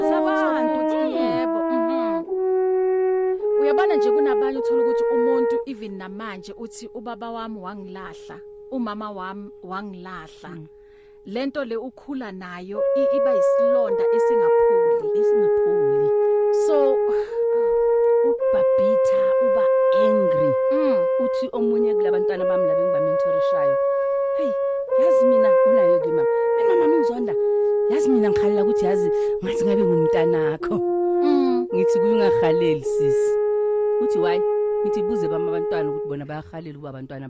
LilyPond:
\new Staff \with { instrumentName = "horn" } { \time 4/4 \tempo 4 = 53 dis'4 e'4 fis'4 gis'4 | ais'4 gis'2.~ | gis'2.~ gis'16 cis''8.~ | cis''16 ais'4 gis'2 ais'8.~ |
ais'16 c''2~ c''8. gis'8. cis''16~ | cis''2 c''4 ais'4 | gis'2 ais'4 f'4 | ais'4 gis'2. | }